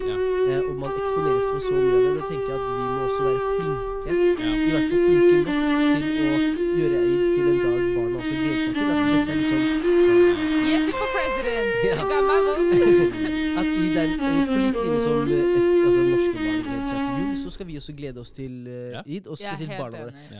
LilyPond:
\new Staff \with { instrumentName = "viola" } { \time 4/4 \tempo 4 = 110 fis'4. g'4. fis'4 | g'2.~ g'8 f'8 | dis'4 f'4 d'4 dis'4 | f'2. dis'4 |
d'4 dis'4 f'4 dis'4 | c''4 ais'4 g'4 f'4 | dis'2 cis'8 c'8 ais4 | f'2 dis'8 cis'4. | }